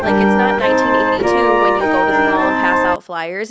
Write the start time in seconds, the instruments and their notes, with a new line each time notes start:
0.00 double bass G3, saxophone D4, clarinet G5
0.06 flute A#4
0.60 double bass C4, saxophone D#4, flute C5, clarinet A5
1.20 double bass A#3, saxophone F4, flute D5, clarinet A#5
1.78 double bass D#4, saxophone D#4, flute A#4, clarinet G5
2.09 double bass D4
2.36 double bass C4, flute C5, clarinet A5